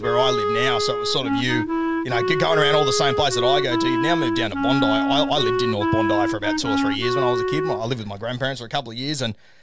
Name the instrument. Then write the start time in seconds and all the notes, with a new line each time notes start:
clarinet
0.00 G#4
1.21 C#4
1.46 D#4
1.65 E4
2.06 F#4
2.46 G#4
3.27 F#4
3.66 E4
4.51 C#4
5.34 F#4
5.77 E4
6.39 D#4
6.60 C#4
6.98 F#4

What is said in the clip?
where I live now. So it was sort of you, you know, going around all the same place that I go to. You've now moved down to Bondi. I, I lived in North Bondi for about two or three years when I was a kid. I lived with my grandparents for a couple of years, and